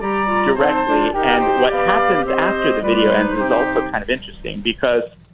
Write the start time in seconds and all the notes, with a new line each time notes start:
0.00 G3 G4 D5 A#5
0.26 F4
0.54 C4 D#4 C5 A5
0.86 D4 F4
1.12 D#4 G4 A#4 G5
1.39 C5
1.68 B3 D5 F5
2.24 C4 C5 D#5
2.80 G3 F4 B4 D5
3.08 D#4 C5
3.35 C3 G4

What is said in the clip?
directly. And what happens after the video ends is also kind of interesting because